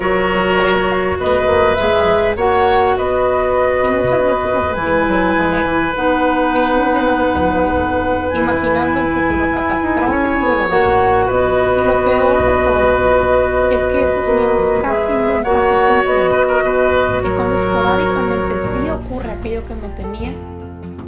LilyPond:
<<
  \new Staff \with { instrumentName = "flute" } { \time 4/4 \tempo 4 = 101 cis''2 dis''4 e''4 | fis''4 dis''2. | gis''2 fis''2~ | fis''2 gis''2~ |
gis''2 fis''4 dis''4~ | dis''1~ | dis''4 e''4 fis''4 dis''4~ | dis''4 cis''2. | }
  \new Staff \with { instrumentName = "oboe" } { \time 4/4 ais'2 b'2 | cis''4 b'2.~ | b'1~ | b'1~ |
b'4 cis''2 b'4~ | b'1~ | b'2 cis''4. b'16 ais'16 | b'4 ais'2. | }
  \new Staff \with { instrumentName = "clarinet" } { \time 4/4 fis'2. gis'4 | fis'1 | e'2 dis'2~ | dis'2 e'2~ |
e'2 fis'2~ | fis'1~ | fis'4 gis'4 fis'2~ | fis'1 | }
  \new Staff \with { instrumentName = "bassoon" } { \time 4/4 fis2 b8 ais8 gis4 | ais4 b2. | e8 fis8 gis8 e8 b2~ | b2 e2 |
e'8 dis'8 cis'8 b8 ais4 b4~ | b1 | ais4 gis4 ais4 b4 | b,4 fis2. | }
>>